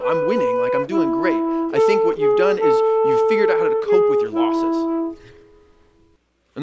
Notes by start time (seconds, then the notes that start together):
0.00 B4
0.87 E4
1.72 A4
2.16 G#4
2.57 A4
3.85 G#4
4.29 E4